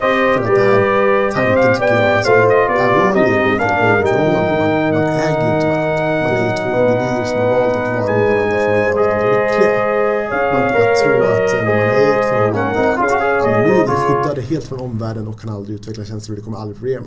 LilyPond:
<<
  \new Staff \with { instrumentName = "trumpet" } { \time 4/4 \tempo 4 = 134 dis''4 d''2 dis''8 f''8 | g''4 f''8 dis''8 d''4 dis''4 | f''4 g''2 fis''4~ | fis''1~ |
fis''2 gis''2 | dis''2. f''4~ | f''4 dis''2. | fis''4 f''4 dis''4 cis''4 | }
  \new Staff \with { instrumentName = "horn" } { \time 4/4 c''4 b'2 c''4 | d''4 c''4 g'2 | ais'1~ | ais'2. b'4~ |
b'2. c''4~ | c''2. cis''4~ | cis''2 c''2 | ais'4 gis'8 cis''4 c''8 gis'4 | }
  \new Staff \with { instrumentName = "trombone" } { \time 4/4 g'1~ | g'4 f'2 dis'4 | d'4 dis'2.~ | dis'1~ |
dis'1 | gis'1 | ais'2 gis'2 | cis'8 dis'8 f'16 fis'16 gis'4 dis'8 f'4 | }
  \new Staff \with { instrumentName = "tuba" } { \time 4/4 c'4 g2 c'4 | b4 a4 b4 c'4 | ais8 gis8 g8 f8 dis2~ | dis2 fis4 b4~ |
b2 gis2~ | gis2. cis'8 c'8 | ais8 gis8 fis4 gis2 | ais8 c'8 cis'4 gis4 cis4 | }
>>